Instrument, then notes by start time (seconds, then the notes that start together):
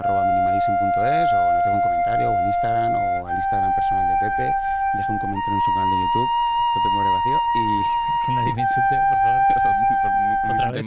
flute
0.00 F5
3.21 G5
5.33 A#5
8.57 G5